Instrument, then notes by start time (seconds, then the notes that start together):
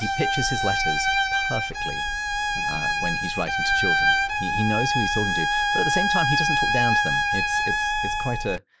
violin
0.00 G5
1.74 G#5
3.46 G5
4.28 G#5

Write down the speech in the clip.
he pitches his letters perfectly uh, mm-hmm. when he's writing to children. He, he knows who he's talking to, but at the same time, he doesn't talk down to them. It's, it's, it's quite a,